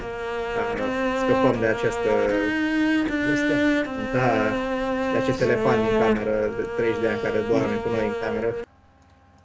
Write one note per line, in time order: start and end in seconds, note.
0.00 0.77 A#3
0.78 1.54 C4
1.54 2.29 A#3
2.29 3.06 D#4
3.08 3.85 D4
3.85 5.39 C4
5.39 6.16 A3
6.17 8.64 A#3